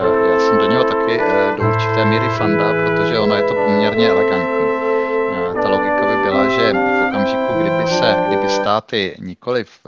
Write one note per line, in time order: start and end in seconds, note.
0.00 1.57 A3
0.00 1.16 C4
0.00 1.57 E4
0.00 1.17 A4
1.17 1.58 D4
1.17 1.56 B4
1.57 2.38 A2
1.57 3.55 E4
1.57 2.36 A4
1.57 2.38 C5
2.36 3.14 E3
2.36 3.15 G#4
2.36 3.14 B4
3.14 3.92 G#3
3.14 3.94 B4
3.14 5.51 E5
3.55 3.94 D4
3.92 5.50 A3
3.92 5.54 C4
3.92 5.91 A4
5.54 6.31 B3
5.54 6.33 D4
5.54 6.31 D5
5.94 7.10 G4
6.31 7.49 C4
6.31 6.72 C4
6.31 6.70 E5
6.72 7.11 D4
6.72 7.11 F5
7.10 7.88 E4
7.10 8.28 C5
7.10 8.67 G5
7.51 7.90 E3
7.88 8.26 F3
7.88 8.67 D4
8.26 8.65 G3
8.26 8.67 B4